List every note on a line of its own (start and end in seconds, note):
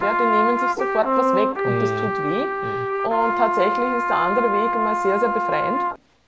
0.00 0.77 F4
0.79 1.03 G4
1.03 1.55 C4
1.55 3.10 G4
3.10 5.95 F4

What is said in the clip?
Ja, die nehmen sich sofort was weg und mhm. das tut weh. Mhm. Und tatsächlich ist der andere Weg mal sehr, sehr befreiend.